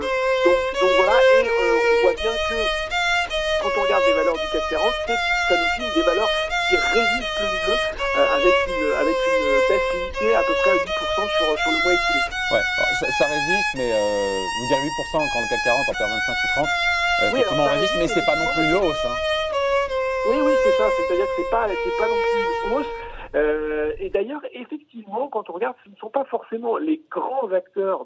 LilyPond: \new Staff \with { instrumentName = "violin" } { \time 4/4 \tempo 4 = 83 c''4 cis''8 c''8 ais'4 dis''4 | f''8 dis''8 cis''4 dis''4 f''4 | dis''4 f''4 dis''4 cis''4 | c''2 cis''4 dis''4 |
f''4 fis''4 gis''4 ais''4~ | ais''4 gis''4 fis''4 f''4 | dis''4 f''4 dis''4 cis''8 c''8~ | c''2 ais'2 | }